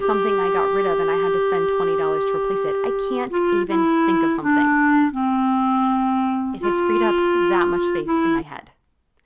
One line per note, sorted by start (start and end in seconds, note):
0.00 3.29 G4
3.30 3.66 F4
3.67 4.40 E4
4.40 5.11 D4
5.11 6.57 C4
6.60 8.04 F4
8.04 8.40 E4